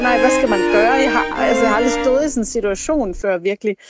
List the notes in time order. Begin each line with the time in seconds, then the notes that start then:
0.00 C4 D#4 C5 G#5
0.45 D4 F4 A#4 A#5
0.68 G#5
0.87 D#4 G5
1.34 A3 C4 C5 F5
1.74 A#3 D4 A#4